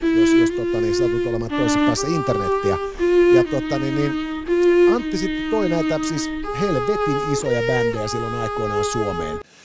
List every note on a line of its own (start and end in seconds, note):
0.02 0.50 E4
0.50 1.49 F4
1.49 1.96 D4
1.96 2.95 G4
2.99 3.45 F4
3.45 4.44 D#4
4.47 4.97 F4
4.97 6.43 D#4
6.43 7.42 G#4
7.45 7.94 A#4
7.94 9.42 G#4